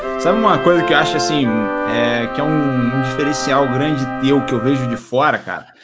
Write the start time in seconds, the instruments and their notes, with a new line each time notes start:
0.00 bassoon C4, clarinet G4, oboe C5, flute E5
0.70 bassoon A3, clarinet F4, flute F5
1.41 bassoon B3, clarinet D4, oboe G4, flute D5
2.14 clarinet C4, bassoon C4, flute D#5
2.88 bassoon C3
4.28 bassoon C4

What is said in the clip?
Sabe uma coisa que eu acho assim, é, que é um, diferencial grande teu que eu vejo de fora, cara?